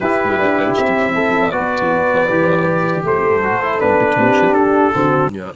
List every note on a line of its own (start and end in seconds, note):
0.00 0.38 E4
0.00 1.51 E4
0.00 1.14 G4
0.00 0.75 B4
0.38 0.76 D4
0.76 1.51 C4
0.76 1.51 E5
1.14 1.52 A4
1.51 2.27 B3
1.51 2.27 F#4
1.51 3.04 B4
1.51 3.03 D5
2.29 3.03 E3
2.29 3.42 G4
3.03 3.79 A3
3.03 4.18 A4
3.03 3.80 C5
3.42 3.61 F#4
3.62 3.79 E4
3.79 4.18 B3
3.79 4.93 D4
3.79 4.53 B4
4.18 4.52 C4
4.18 4.94 G4
4.52 4.90 D4
4.52 5.29 A4
4.93 5.29 D3
4.93 5.29 C4
4.93 5.29 F#4